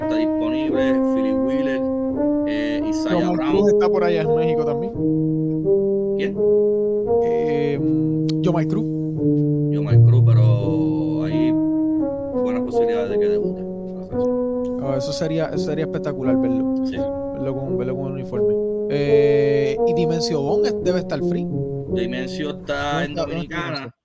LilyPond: \new Staff \with { instrumentName = "tuba" } { \time 4/4 \tempo 4 = 85 dis'4 c'2 d'4 | dis'4 gis4 ais4 dis4 | g4 gis4 ais4 dis4~ | dis4 d4 ais,4 dis4 |
dis'4 cis'8 b8 ais8 gis8 fis4 | b4 cis'4 fis4 c'4 | cis'4 fis4 gis4 a4 | ais4 gis8 fis8 f8 cis8 fis4 | }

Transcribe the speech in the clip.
está disponible, Philly Wheeler, eh, Isaiah Brown. Cruz está por allá en México también. ¿Quién? Eh, Yomar Cruz. Yomar Cruz, pero hay buenas posibilidades de que debute por la selección. Oh, eso, sería, sería espectacular verlo. Sí. Verlo con, verlo con un uniforme. Eh, y Dimensio Bon debe estar free. Dimensio está en Dominicana.